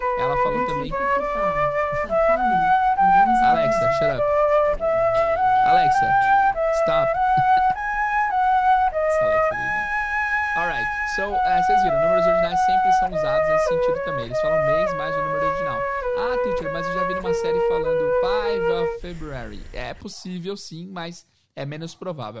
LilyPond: \new Staff \with { instrumentName = "flute" } { \time 4/4 \tempo 4 = 101 b'4. cis''8 d''4. e''8 | fis''4 g''8 fis''8 e''4 d''4 | e''4 fis''4 g''4 e''4 | fis''4 gis''4 fis''4 dis''4 |
gis''2. fis''4 | e''4 fis''4 dis''4 b'8 cis''8 | dis''4 cis''2 b'4 | cis''4 ais'4 b'4 ais'4 | }